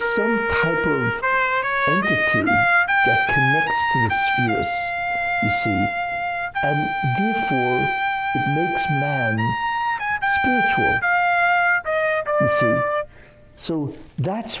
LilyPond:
\new Staff \with { instrumentName = "trumpet" } { \time 4/4 \tempo 4 = 147 ais'2. c''4 | cis''4 dis''4 f''4 g''4 | gis''4 ais''4 g''4 f''4~ | f''1 |
g''1~ | g''2. ais''4~ | ais''8 gis''8 g''2 f''4~ | f''4 dis''4 d''2 | }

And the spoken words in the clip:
some type of entity that connects to the spheres, you see, and therefore it makes man spiritual, you see. So that's